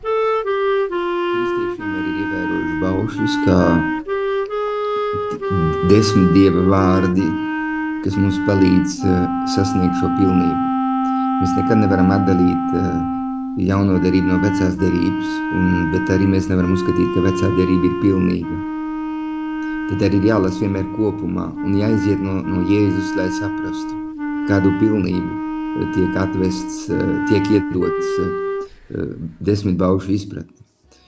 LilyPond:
\new Staff \with { instrumentName = "clarinet" } { \time 4/4 \tempo 4 = 67 a'8 g'8 f'4 dis'4. d'8 | dis'8 g'8 gis'4 g'4. f'8 | dis'4 d'4 c'2~ | c'2.~ c'8 d'8~ |
d'8 dis'2 f'4.~ | f'8 dis'2.~ dis'8 | d'4 dis'2 d'4 | dis'2 d'4 g'4 | }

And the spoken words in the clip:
Kristiešiem arī ir ievērojuši baušļus, kā desmit dieva vārdi, kas mums palīdz sasniegt šo pilnību. Mēs nekad nevaram atdalīt uh, jauno derību no vecās derības, un, bet arī mēs nevaram uzskatīt, ka vecā derība ir pilnīga. Tad arī ir jālas vienmēr kopumā un jāiziet no, no Jēzus, lai saprastu, kādu pilnību eh, tiek atvests, eh, tiek iedots eh, desmit baušu izpratni.